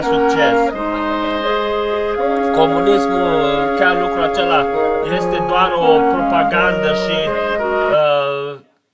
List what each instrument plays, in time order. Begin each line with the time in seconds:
0.00 bassoon A#3, clarinet C#4, oboe A#4, flute F#5
0.39 flute F5
0.69 bassoon G#3, clarinet D#4, oboe C5, flute D#5
1.42 clarinet G#4
2.15 bassoon C#4, oboe C#5, flute F5
4.32 bassoon C#3
4.72 bassoon D#3
5.06 bassoon F3, flute G#5
5.79 bassoon A#3, clarinet C#4, flute F#5
6.15 bassoon G#3, flute F5
6.50 bassoon F#3, clarinet A#4, flute D#5
7.23 bassoon G#3, clarinet G#4, oboe C5
7.58 clarinet F#4, oboe A#4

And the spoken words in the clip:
succes. Comunismul, chiar lucrul acela, este doar o propagandă și uh,